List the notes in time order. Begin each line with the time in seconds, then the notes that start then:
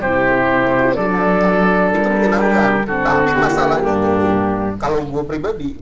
0.00 C3 E4 G4 C5
0.94 F#3 D4 A4 D5
1.91 G3 A#4
2.38 G4
2.86 D3 C4 F#4 A4
3.32 A#3 G4
3.82 G2 D4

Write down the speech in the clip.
macem Itu menyenangkan. itu menyenangkan tapi, Tapi- masalahnya gini kalau gue pribadi